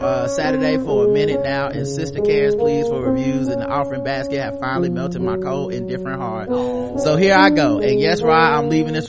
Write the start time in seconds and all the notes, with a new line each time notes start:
0.00 C#4
0.43 C4
0.87 G#3
1.30 C#4
1.72 C#3
2.17 G#3
2.58 A#3
3.04 C4
3.45 C#4
4.74 F3
5.19 F#3
6.47 B3
6.93 C#4
7.34 D4
7.77 G#3
8.20 A#3